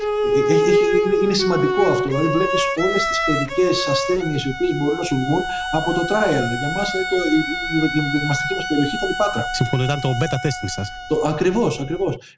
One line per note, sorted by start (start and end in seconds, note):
0.00 1.39 G#4
1.39 2.08 F#4
2.11 2.77 C#5
2.77 3.47 E5
3.48 4.18 C#5
4.19 12.16 F#5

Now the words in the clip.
ε, ε, είναι σημαντικό αυτό. Δηλαδή, βλέπεις όλες τις παιδικές ασθένειες οι οποίες μπορούν να σου βγουν από το trial. Για μας, η δοκιμαστική μας περιοχή ήταν η Πάτρα. Συμφωνώ, ήταν το beta testing σας. Ακριβώς, ακριβώς.